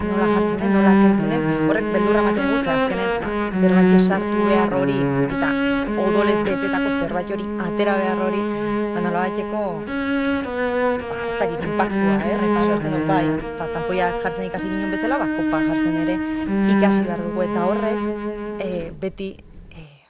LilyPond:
\new Staff \with { instrumentName = "cello" } { \time 4/4 \tempo 4 = 102 gis4 g4 dis4 gis4 | cis'8 c'8 ais8 gis8 fis4 gis4 | cis4 cis'4 gis4 cis'4 | gis1~ |
gis8. cis'4 b4 ais4 gis16~ | gis16 g8 gis4 dis4 ais4~ ais16~ | ais8. dis'2.~ dis'16 | g4 gis2. | }